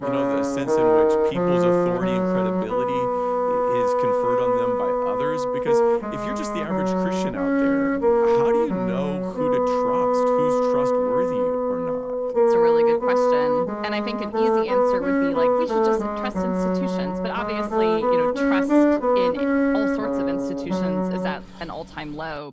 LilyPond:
\new Staff \with { instrumentName = "bassoon" } { \time 4/4 \tempo 4 = 90 cis4 dis4 f4 fis4 | b1~ | b8 ais8 gis4 fis4 cis'4 | ais4 fis4 b2~ |
b2~ b8 ais4 b8~ | b8 gis4 a8 b8 cis'8 b8 a8 | gis8 fis4. gis8 a8 b8 cis'8 | d'8 b8 cis'4 cis4 fis4 | }